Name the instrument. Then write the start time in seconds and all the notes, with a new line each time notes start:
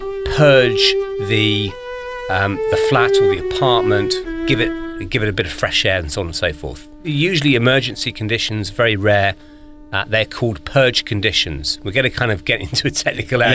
viola
0.00 G4
1.68 B4
2.53 A4
2.94 G4
3.38 F#4
4.24 E4
5.07 D4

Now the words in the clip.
purge the um, the flat or the apartment, give it give it a bit of fresh air and so on and so forth. Usually, emergency conditions, very rare. Uh, they're called purge conditions. We're going to kind of get into a technical area.